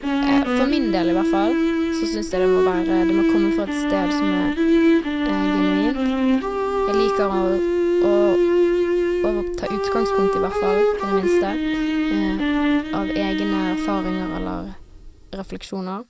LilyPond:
\new Staff \with { instrumentName = "viola" } { \time 4/4 \tempo 4 = 131 cis'4 b8 e'2~ e'8~ | e'4 fis'4 e'2 | d'2 e'4 d'4~ | d'4 c'4 g'2 |
f'1~ | f'4 g'2 gis'4 | g'8 f'8 dis'2 d'4 | dis'1 | }